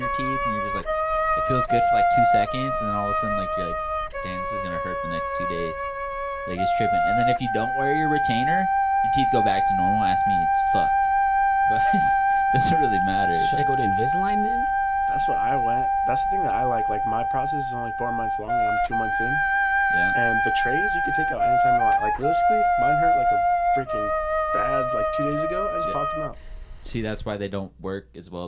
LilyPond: \new Staff \with { instrumentName = "flute" } { \time 4/4 \tempo 4 = 73 cis''4 dis''4 f''4 dis''4~ | dis''4 cis''2. | f''4 g''2.~ | g''1~ |
g''1~ | g''2~ g''8 f''8 g''4~ | g''2 f''8 g''16 gis''16 f''4~ | f''4 dis''2. | }